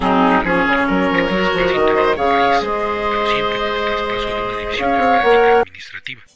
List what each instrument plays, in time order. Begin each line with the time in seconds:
0.00 bassoon F#3, clarinet C4, oboe D#4, flute G#4
0.43 bassoon F3, clarinet C#4, oboe G#4, flute C#5
0.67 bassoon C#3
0.87 bassoon F#3, oboe A#4
1.11 bassoon F3
1.29 bassoon F#3, clarinet F#4
1.54 bassoon F3
1.70 bassoon D#3, flute D#5
1.95 oboe C5
2.15 bassoon C#3, clarinet G#4, oboe C#5, flute F5
2.61 bassoon G#3, oboe C5, flute D#5
4.77 bassoon C#4, oboe C#5, flute F5
4.97 bassoon C4
5.21 bassoon A#3, clarinet A#4, flute F#5